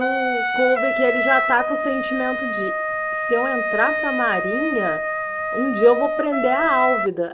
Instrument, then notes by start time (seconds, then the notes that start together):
trumpet
0.00 F#5
0.76 E5
1.56 D#5
6.31 E5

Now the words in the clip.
o Kobe que ele já tá com o sentimento de se eu entrar pra marinha, um dia eu vou prender a Álvida.